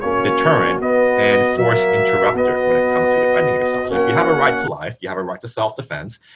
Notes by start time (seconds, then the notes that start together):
0.00 A#3 C#4 F#4 C#5
0.80 B3 D#5
1.56 F#3 A#3 E5
2.33 B3 D#5
3.88 A#3 C#4 F#5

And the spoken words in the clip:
deterrent and force interrupter when it comes to defending yourself. So if you have a right to life, you have a right to self-defense,